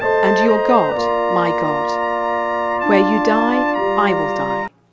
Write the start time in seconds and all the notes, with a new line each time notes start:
0.00 A3 C5 D#5 A5
0.47 A#5
0.90 A#3 F4 D5
2.80 D4 A5
3.74 G3 A#5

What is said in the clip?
and your God, my God. Where you die, I will die,